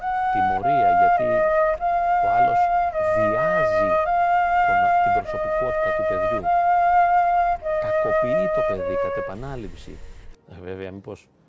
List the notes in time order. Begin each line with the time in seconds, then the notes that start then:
0.00 F#5
0.61 F5
1.17 D#5
1.79 F5
2.93 D#5
4.05 F5
5.24 D#5
6.42 F5
7.61 D#5
8.75 C#5